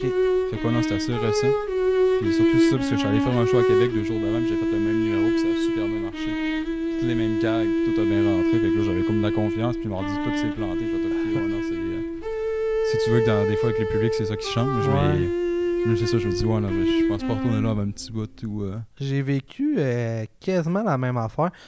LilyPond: \new Staff \with { instrumentName = "viola" } { \time 4/4 \tempo 4 = 108 fis'4 dis'4 gis'4 fis'4 | e'4 cis'4 fis'4 e'4~ | e'2. dis'4 | e'1~ |
e'2 d'4 e'4~ | e'2 a'2~ | a'2 g'4 f'4~ | f'2 e'4 c'4 | }